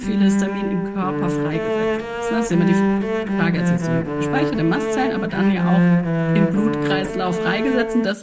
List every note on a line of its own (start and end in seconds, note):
0.03 1.01 G3
1.01 1.52 D3
1.52 1.99 A3
1.99 2.50 A#3
2.53 3.01 G3
3.01 3.26 A3
3.28 3.53 G3
3.56 3.80 F3
3.80 4.05 E3
4.05 4.53 D3
4.53 5.29 A3
5.32 5.56 G3
5.56 6.04 F3
6.04 6.53 E3
6.53 7.03 D3
7.07 8.07 A3